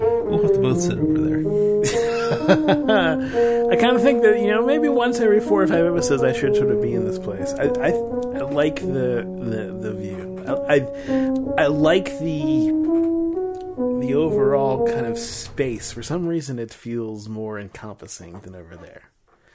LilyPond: \new Staff \with { instrumentName = "tuba" } { \time 4/4 \tempo 4 = 126 ais8 gis8 g8 f8 dis4 gis4 | ais4 dis'8 d'8 c'4 ais4~ | ais2.~ ais8 dis'8 | cis'8 b8 ais8 gis4 fis4 cis'8 |
b8 ais8 b8 cis'4 fis4.~ | fis2 cis'4~ cis'16 c'8. | cis'2 dis'4 e'4 | fis'4 b4 gis4 ais4 | }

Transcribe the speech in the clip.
We'll have to both sit over there. I kind of think that you know maybe once every four or five episodes I should sort of be in this place. I I, I like the the the view. I, I I like the the overall kind of space. For some reason, it feels more encompassing than over there.